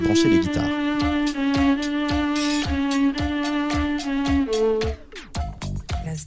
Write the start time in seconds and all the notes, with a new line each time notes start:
0.00 E4
0.44 D4
1.34 C#4
1.76 D4
2.68 C#4
3.13 D4
4.03 C#4
4.46 A3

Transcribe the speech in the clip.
brancher les guitares. Place